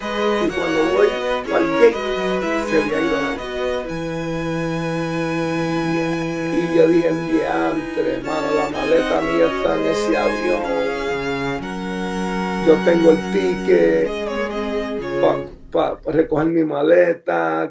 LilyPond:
<<
  \new Staff \with { instrumentName = "violin" } { \time 4/4 \tempo 4 = 124 dis''4 fis''4 dis''4 cis''4 | dis''4 e''8 gis''8 fis''4 dis''4 | gis''1~ | gis''1~ |
gis''4 a''4 gis''8 fis''8 e''8 dis''8~ | dis''4 gis''4 f''2 | fis''1~ | fis''4 dis''8 cis''8 dis''4 cis''4 | }
  \new Staff \with { instrumentName = "violin" } { \time 4/4 b'4 cis''4. b'8 gis'8 ais'8 | b'2 cis''4 b'4~ | b'1~ | b'1~ |
b'4 cis''4 dis''4 cis''4 | c''2 gis'2 | ais'1~ | ais'4 gis'2. | }
  \new Staff \with { instrumentName = "viola" } { \time 4/4 gis'4 fis'2 e'4 | fis'4 e'8 dis'8 cis'4 fis'4 | e'1~ | e'1~ |
e'2 dis'4 e'8 fis'8 | gis'4 dis'4 cis'2~ | cis'1~ | cis'4. c'16 ais16 c'4 f'4 | }
  \new Staff \with { instrumentName = "cello" } { \time 4/4 gis4 ais4 b4 cis'4 | gis8 fis8 gis4 ais4 b4 | e1~ | e2. e'4 |
dis'4 cis'4 c'4 cis'4 | gis2 cis'4 cis4 | fis1~ | fis4 gis2 cis4 | }
>>